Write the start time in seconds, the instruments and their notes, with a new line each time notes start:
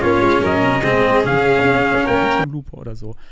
0.00 tuba A#3, cello C#4, violin F4, trumpet C#5
0.21 tuba G#3
0.41 tuba F#3, violin A#4, trumpet D#5
0.81 tuba G#3, cello C4, violin G#4
1.23 tuba C#3, cello C#4, trumpet F5
1.62 tuba C#4
2.04 tuba A#3, violin A#4, trumpet G5